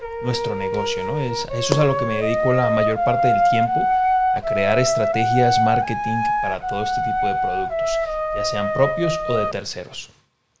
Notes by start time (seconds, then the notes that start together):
0.00 A#4
1.48 C#5
2.20 D#5
2.94 F5
3.65 F#5
4.42 E5
5.13 F#5
5.82 G#5
6.60 F#5
7.70 E5
8.06 D#5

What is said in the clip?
nuestro negocio, ¿no? Es, eso es a lo que me dedico la mayor parte del tiempo, a crear estrategias marketing para todo este tipo de productos, ya sean propios o de terceros.